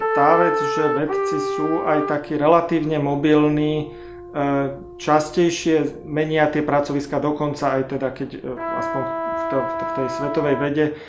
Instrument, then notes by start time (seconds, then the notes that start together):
trombone
0.00 A4
1.08 G4
2.15 F4
8.56 E4